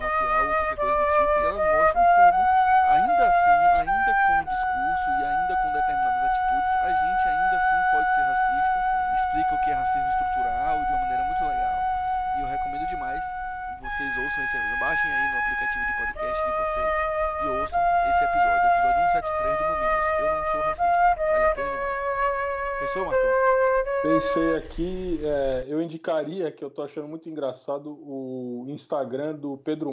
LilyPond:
\new Staff \with { instrumentName = "flute" } { \time 4/4 \tempo 4 = 78 dis''4 d''4 dis''8 f''8 fis''4 | f''4 g''8. fis''2~ fis''16~ | fis''1~ | fis''1~ |
fis''2 gis''2~ | gis''4 dis''2 f''4~ | f''4 dis''2 f''8 dis''8 | cis''2 c''4 cis''4 | }